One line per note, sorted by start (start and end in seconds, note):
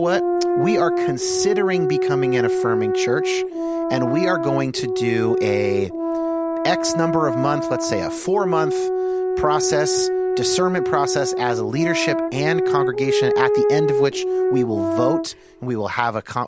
0.00 1.17 F4
1.17 3.49 F#4
3.49 4.67 E4
4.73 5.89 F#4
5.89 8.24 E4
8.24 11.73 F#4
11.73 12.32 E4
12.34 12.92 F#4
12.92 14.10 G#4
14.11 14.68 F#4
14.68 15.27 E4